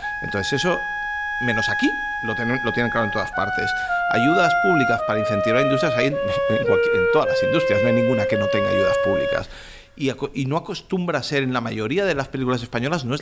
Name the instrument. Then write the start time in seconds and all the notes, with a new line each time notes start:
clarinet
0.00 G#5
3.32 F#5
3.87 F5
4.97 D#5
6.11 C#5
6.64 A#4
7.22 C5
8.30 C#5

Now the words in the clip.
Entonces, eso, menos aquí, lo tienen, lo tienen claro en todas partes. Ayudas públicas para incentivar industrias hay en, todas las industrias, no hay ninguna que no tenga ayudas públicas. Y, y, no acostumbra a ser en la mayoría de las películas españolas, no es